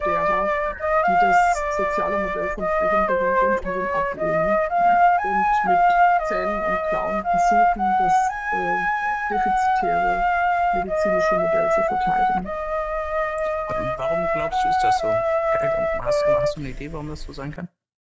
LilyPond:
\new Staff \with { instrumentName = "flute" } { \time 4/4 \tempo 4 = 116 d''4. dis''8 f''4 d''4~ | d''4 dis''4 c''4 cis''4 | dis''4 f''4 gis''4 f''4 | dis''2 f''4 fis''4 |
gis''2 fis''4 f''4~ | f''4 dis''4 e''4 fis''4 | dis''2. e''4 | fis''4 e''2 d''4 | }